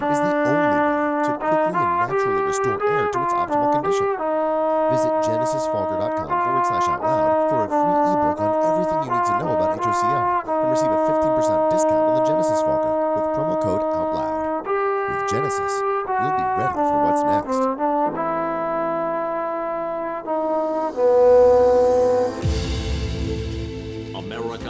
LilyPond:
\new Staff \with { instrumentName = "trombone" } { \time 4/4 \tempo 4 = 86 d'2 dis'8 f'8 g'4 | gis'8 f'8 d'8 g'8 dis'2~ | dis'4 f'4 dis'4 d'4 | dis'4 f'8 dis'8 f'4 dis'4~ |
dis'1~ | dis'4 g'2 fis'4 | d'4 c'8 d'8 e'2~ | e'4 dis'4 b2 | }